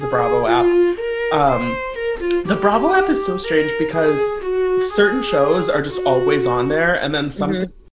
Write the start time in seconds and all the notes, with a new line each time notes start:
0.00 G#4
0.46 F4
0.97 A#4
1.48 C5
1.95 A#4
2.20 F4
2.45 G4
3.43 A#4
3.91 G#4
4.41 F#4
4.89 G#4
5.90 F#4